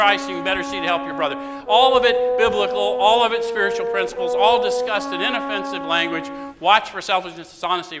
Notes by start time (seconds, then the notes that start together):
0.00 C#4
1.63 B3
3.29 A#3
4.12 B3
4.92 C#4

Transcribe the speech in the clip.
eye so you can better see to help your brother. All of it biblical, all of it spiritual principles, all discussed in inoffensive language. Watch for selfishness, dishonesty,